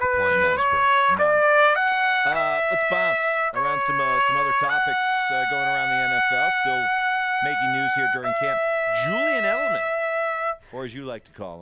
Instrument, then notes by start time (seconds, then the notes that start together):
trumpet
0.00 B4
0.57 C#5
1.18 D5
1.75 F#5
2.34 E5
3.54 C#5
4.68 F#5
8.22 E5